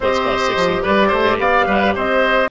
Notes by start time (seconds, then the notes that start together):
0.00 C4 G4 C5 D#5
0.56 F3
0.82 G3 B4 D5
1.08 A3 C5
1.38 B3 D5 F5
1.66 G3 B4
1.95 C4 C5 D#5